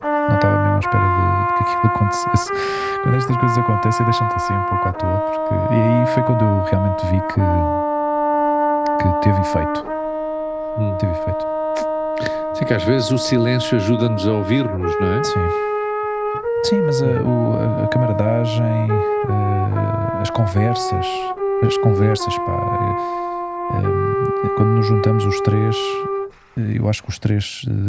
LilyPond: \new Staff \with { instrumentName = "trombone" } { \time 4/4 \tempo 4 = 73 d'4 f'2 g'4 | f'2 dis'2~ | dis'4 d'2. | dis'1~ |
dis'2 gis'2 | ais'4 dis'2 gis'8 fis'8 | e'4 fis'4 g'4 f'4~ | f'4 g'2. | }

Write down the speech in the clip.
não estava mesmo à espera de, de, que aquilo acontecesse. Quando estas coisas acontecem, deixam-te assim um pouco à toa, porque. E aí foi quando eu realmente vi que, que teve efeito. Hum. Teve efeito. Sim, que às vezes o silêncio ajuda-nos a ouvir-nos, não é? Sim. Sim, mas a, o, a camaradagem, uh, as conversas, as conversas, pá. Uh, uh, quando nos juntamos os três, eu acho que os três